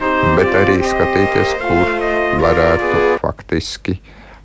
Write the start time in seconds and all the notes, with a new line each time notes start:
0.00 C4 D#4 G4 C5
0.38 F4 D5
0.76 G4 C5
0.83 D#5
1.21 A#3
1.58 A3 F4 F5
2.00 D#5
2.40 A#3 A#4 D5
2.79 B3 G#4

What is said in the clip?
bet arī skatīties, kur varētu faktiski uh,